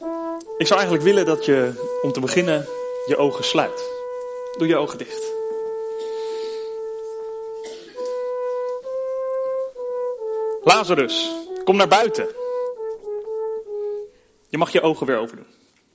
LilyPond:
\new Staff \with { instrumentName = "horn" } { \time 4/4 \tempo 4 = 136 e'4 a'2. | b'4 cis''4 b'2~ | b'2.~ b'8 a'8~ | a'1~ |
a'2 b'2 | c''2 b'4 a'4 | g'8 f'8 e'4 fis'8 gis'8 a'4 | b'4 a'8 gis'8 a'4 gis'4 | }